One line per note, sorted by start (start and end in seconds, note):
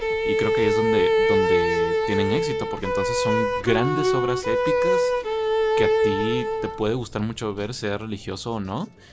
0.00 2.80 A4
2.83 3.63 B4
3.65 4.43 F#4
4.43 5.23 B4
5.23 6.83 A4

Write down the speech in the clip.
Y creo que ahí es donde, donde tienen éxito, porque entonces son grandes obras épicas que a ti te puede gustar mucho ver, sea religioso o no.